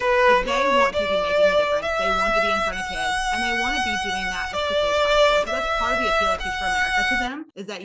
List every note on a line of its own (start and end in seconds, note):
0.00 0.43 B4
0.47 0.92 C#5
0.92 1.81 D5
1.81 2.72 E5
2.72 4.52 F#5
4.52 5.43 D5
5.46 6.37 E5
6.39 7.28 F#5